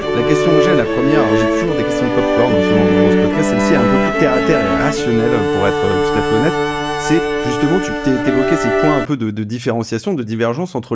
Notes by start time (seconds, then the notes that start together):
0.00 D3 F#4 A4 D5
0.85 A3 E4 C#5
1.67 B3 D4 D5
2.09 G4
2.47 F#3 A4
3.30 G3 B4 E5
4.12 A3 C#4 A4
4.96 D3 D4 F#5
7.43 D4
8.25 G4 E5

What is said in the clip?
La question que j'ai, la première, alors j'ai toujours des questions popcorn dans, dans, dans ce podcast, celle-ci est un peu plus terre à terre et rationnelle pour être euh, tout à fait honnête. C'est justement, tu t'é- t'évoquais ces points un peu de, de différenciation, de divergence entre